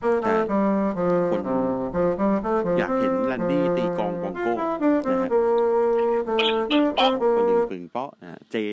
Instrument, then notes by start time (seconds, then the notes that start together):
bassoon
0.01 A#3
0.21 A3
0.47 G3
0.94 F3
1.42 C3
1.92 F3
2.17 G3
2.42 A3
2.63 F3
2.86 C4
3.38 F3
4.33 F4
4.56 E4
4.79 D4
5.03 C4
5.29 A#3
6.25 A3
6.69 D4
6.98 C4
7.19 A#3